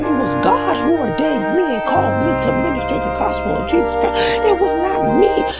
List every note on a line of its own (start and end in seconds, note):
0.00 0.92 D4
0.00 0.91 F4
0.00 1.84 A#4
0.00 0.93 G#5
0.91 3.68 D#4
0.91 1.84 D#4
0.91 2.76 G5
1.84 2.76 C4
1.84 3.68 C5
2.76 3.69 G#3
2.76 4.61 F5
3.68 4.61 A#3
3.68 4.59 D4
3.68 5.06 A#4
4.59 5.52 D#3
4.59 5.52 D#4
4.59 5.52 G5
5.08 5.52 C5